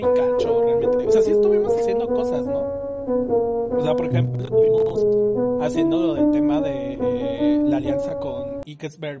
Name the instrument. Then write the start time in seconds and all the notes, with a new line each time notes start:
tuba
0.02 B3
0.43 A#3
0.83 B3
1.05 A3
1.24 G#3
1.66 A#3
2.07 B3
2.45 C#4
3.07 B3
3.29 A#3
3.70 B3
4.10 B2
4.50 A3
4.94 G#3
5.35 B3
5.74 E4
6.16 D4
6.57 C#4
6.99 B3
7.20 C#4
7.38 D4
7.84 C#4